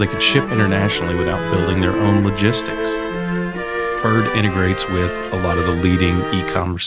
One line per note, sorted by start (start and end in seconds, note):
0.00 0.28 A3
0.00 0.46 E4
0.00 1.32 A4
0.00 0.47 C#5
0.28 0.47 G3
0.46 0.68 F#3
0.46 0.91 A3
0.46 0.69 D5
0.68 0.91 E3
0.68 0.94 C#5
0.92 1.14 D3
0.92 1.35 F#4
0.92 1.77 B4
1.14 1.32 B2
1.32 1.76 E3
1.32 1.56 E4
1.32 1.79 G#4
1.56 1.78 D4
1.77 2.25 A2
1.77 2.23 C4
1.77 2.23 E4
1.77 2.21 A4
2.23 3.09 A3
2.23 3.13 E4
2.23 3.54 A4
2.23 3.55 C5
3.09 3.54 F3
3.09 4.01 F4
3.54 3.98 A#3
3.54 3.99 A#4
3.54 4.43 D5
3.98 4.42 B3
3.98 4.87 G4
3.98 4.42 D5
4.42 4.65 C4
4.42 5.30 C5
4.42 5.31 D#5
4.67 4.89 A#3
4.87 5.32 A3
4.87 5.76 F4
5.31 5.76 A#3
5.31 6.62 A#4
5.31 5.76 D5
5.76 6.62 D#3
5.76 6.62 G4
5.76 6.62 D#5